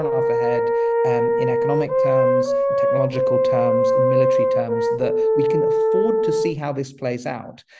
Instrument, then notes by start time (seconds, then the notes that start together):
horn
0.00 A#4
1.88 C5
2.45 C#5
3.12 C5
4.67 A#4
5.00 A4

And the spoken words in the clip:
enough ahead um, in economic terms, in technological terms, in military terms, that we can afford to see how this plays out.